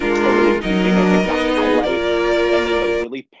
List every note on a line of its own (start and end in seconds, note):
0.00 0.63 G#3
0.00 0.59 D4
0.00 0.61 F4
0.00 0.61 A#4
0.60 1.24 F#3
0.60 0.90 D#4
0.60 1.53 A#4
0.60 1.82 D#5
0.93 1.24 D4
1.24 1.84 B3
1.24 1.85 D#4
1.55 1.83 G#4
1.82 3.04 A#3
1.82 3.04 F4
1.82 3.04 A#4
1.82 3.04 D5